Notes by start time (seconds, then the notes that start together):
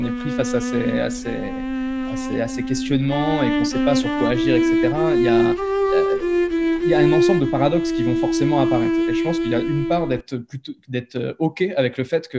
0.01 B3
1.23 C4
3.09 D4
3.71 C4
4.03 D4
4.33 E4
4.95 F4
5.57 G4
6.20 F4
6.50 E4
6.80 F4
7.41 E4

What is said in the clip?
on est pris face à ces, à ces, à ces, questionnements et qu'on ne sait pas sur quoi agir, etc. Il y a, euh, il y a un ensemble de paradoxes qui vont forcément apparaître. Et je pense qu'il y a une part d'être euh, OK avec le fait que